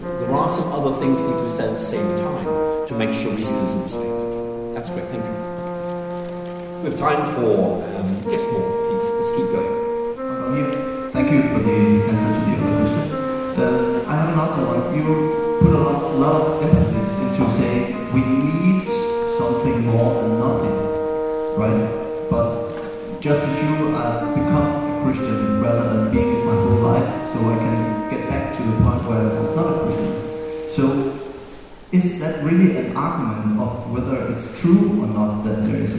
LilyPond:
\new Staff \with { instrumentName = "bassoon" } { \time 4/4 \tempo 4 = 62 f4 e4 f8 dis8 cis8 c8 | ais,4 f2.~ | f8 ais2 c'4 d'8 | ais8 dis'8 d'8 c'8 ais8 gis8 f8 ais8~ |
ais8 dis4 g4 gis4 ais8~ | ais8 dis2.~ dis8 | dis'4 d'4 c'4 ais4 | dis'2 dis2 | }